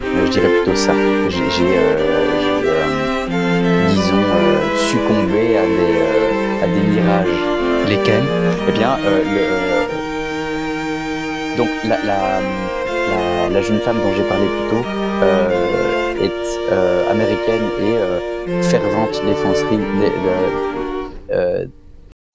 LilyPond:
<<
  \new Staff \with { instrumentName = "violin" } { \time 4/4 \tempo 4 = 91 g'8 a'8 ais'4 c''4 d''4 | e''4 f''8 e''8 d''4 e''8 d''8 | c''2. d''4~ | d''4 dis''4 f''4 g''4~ |
g''2.~ g''8 f''8 | dis''8 d''2 dis''4 f''8~ | f''8 d''2.~ d''8 | c''4 d''4 ais'2 | }
  \new Staff \with { instrumentName = "violin" } { \time 4/4 dis'8 f'8 g'4 ais'8 a'8 g'4~ | g'4 a'4 b'2 | a'2~ a'8 g'8 f'4 | g'8 gis'8 ais'2.~ |
ais'2~ ais'8 c''4.~ | c''8 ais'2. c''8~ | c''8 ais'2.~ ais'8 | a'2. g'8 fis'8 | }
  \new Staff \with { instrumentName = "viola" } { \time 4/4 c'4 d'4 c'4 d'4 | c'2 g'8 f'8 e'4~ | e'2 dis'4 d'8 c'8 | ais4. dis'4 d'8 dis'4~ |
dis'2.~ dis'8 f'8~ | f'2~ f'8 g'4 f'8~ | f'1~ | f'4 fis'4 d'2 | }
  \new Staff \with { instrumentName = "cello" } { \time 4/4 c'4 g4 a4 b4 | c'4 f4 g4 gis4 | a4. g8 f4 ais8 a8 | g8 f8 g8 dis8 ais4 dis4~ |
dis4. dis'8 d'8 c'8 ais8 a8~ | a8 ais4 gis4 g4 a8~ | a8 ais2.~ ais8 | f8 dis8 d4 g8 a8 ais4 | }
>>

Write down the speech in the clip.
je dirais plutôt ça. J'ai j'ai disons succombé à des à des mirages Lesquels? Eh bien, euh, le, euh, donc la, la, la, la, jeune femme dont j'ai parlé plus tôt euh, est euh, américaine et euh, fervente défenserie, de, de,